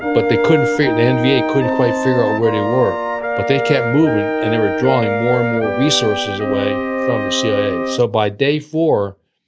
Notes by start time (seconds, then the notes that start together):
0.00 A#3 D4 A#4 F5
0.81 D#4 G5
1.60 C4 C5 A5
2.39 A#3 F4 D5 A#5
3.20 A#4 F5
4.01 D#4 D#5 G5
4.81 A#3 D5 F5
5.61 B3 G4 G5
6.39 C4 C5 D#5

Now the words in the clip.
But they couldn't figure, the NVA couldn't quite figure out where they were. But they kept moving and they were drawing more and more resources away from the CIA. So by day four,